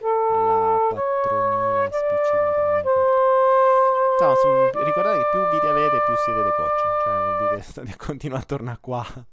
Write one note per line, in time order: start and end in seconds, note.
0.00 0.94 A4
0.94 1.89 C#5
1.90 2.83 D5
2.83 4.73 C5
4.73 7.58 D5